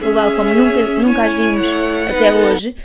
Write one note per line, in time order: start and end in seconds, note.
0.00 1.56 C#4
0.00 1.05 C#4
0.00 1.03 G#4
0.00 1.05 E5
1.05 2.09 E4
1.05 2.09 C#5
1.05 1.57 G#5
1.57 2.09 A3
1.57 2.59 F#5
2.09 2.59 B3
2.09 2.59 D#4
2.09 2.33 B4
2.33 2.59 A4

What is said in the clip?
global como nunca, nunca as vimos até hoje,